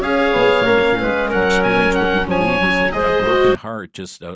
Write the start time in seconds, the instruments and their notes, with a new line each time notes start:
0.00 bassoon C#4, viola G#4, clarinet C#5, oboe F5
0.31 bassoon B3
0.64 bassoon A#3, viola C#4
1.00 bassoon G#3, clarinet B4
1.28 bassoon F#3, clarinet A#4, oboe F#5
1.63 oboe G#5
1.94 oboe F#5
2.26 bassoon F3, clarinet C#5, oboe G#5
2.60 bassoon F#3
2.92 bassoon G#3, viola G#4, clarinet C5, oboe D#5
3.26 viola F#4